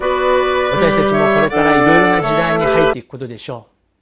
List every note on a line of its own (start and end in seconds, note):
0.00 0.72 B3
0.00 0.73 F#4
0.00 1.12 B4
0.00 1.10 D5
0.73 1.48 G3
0.73 1.47 G4
1.10 1.49 C#5
1.10 1.47 E5
1.49 2.22 D4
1.49 2.60 A4
1.49 2.22 D5
1.49 2.22 F#5
2.22 2.94 A3
2.22 2.59 C#5
2.22 2.94 E5
2.60 2.94 G4
2.60 2.94 B4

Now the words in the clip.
私たちもこれからいろいろな時代に入っていくことでしょ